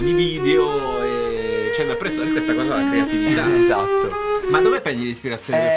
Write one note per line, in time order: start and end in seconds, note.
0.00 0.33 F4
0.36 0.67 F#4
0.67 1.35 G#4
1.36 2.04 A#4
2.05 2.72 D#4
2.72 3.06 C#4
3.06 3.40 D#4
3.43 3.74 F4
3.74 4.08 G4
4.10 4.42 G#4
4.42 4.76 F#4